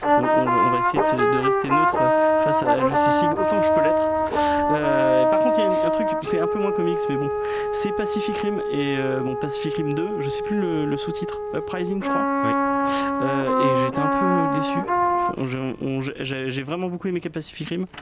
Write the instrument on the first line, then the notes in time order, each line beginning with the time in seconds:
trombone
0.03 D4
0.23 D#4
0.46 F4
0.99 D#4
1.18 G#4
1.42 G4
1.70 F4
1.95 D#4
2.65 D4
2.78 C4
2.92 D4
3.36 D#4
4.34 D4
4.80 D#4
6.24 G#4
12.00 C#4
13.44 C4
13.92 C#4
14.87 F4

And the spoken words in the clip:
on, on va, on va essayer de, rester neutre face à, Justice League autant que je peux l'être. Euh, par contre, il y a un truc, c'est un peu moins comics, mais bon. C'est Pacific Rim et euh, bon, Pacific Rim 2, je sais plus le, le sous-titre. Uprising, je crois. Oui. Euh, et j'ai été un peu déçu. J'ai- vraiment beaucoup aimé Pacific Rim.